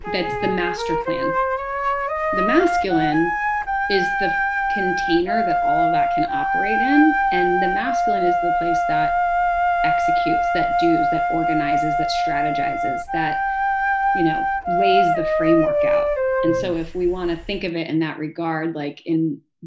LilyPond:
\new Staff \with { instrumentName = "flute" } { \time 4/4 \tempo 4 = 115 gis'4. ais'8 c''4 cis''4 | dis''4 f''8 fis''8 gis''4 g''4~ | g''2 f''2 | g''2. f''4~ |
f''1~ | f''1~ | f''4 g''2. | f''4 dis''4 d''4 c''4 | }